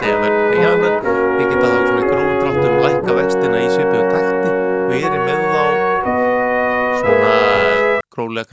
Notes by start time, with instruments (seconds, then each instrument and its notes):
0.00 tuba G#3, trombone D#4, horn G#4, trumpet B4
0.53 trombone F3
0.79 trombone D#4
1.02 tuba A#3, trombone C#4, horn F#4, trumpet A#4
1.54 tuba B3
2.01 tuba C#4, trumpet G#4
2.51 tuba C#3, trombone B3, horn F4
3.01 tuba F#3, trombone A#3, horn C#4, trumpet F#4
5.01 trombone F#4, horn A#4, trumpet C#5
6.02 tuba B3, horn B4, trumpet D#5
7.02 tuba A#3, trombone G#4, trumpet E5
7.55 tuba G#3